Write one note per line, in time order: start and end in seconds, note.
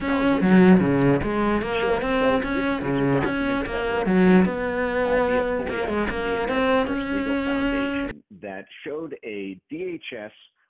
0.01 0.41 C#4
0.41 0.80 F#3
0.80 1.20 C#3
1.23 1.61 G#3
1.61 2.01 A#3
2.01 2.42 C4
2.43 2.82 C#4
2.82 3.22 C#3
3.24 3.65 C#4
3.65 4.05 A#3
4.05 4.45 F#3
4.45 5.66 B3
5.69 5.87 A#3
5.87 6.08 G#3
6.09 6.48 A#3
6.48 6.86 C4
6.86 8.08 C#4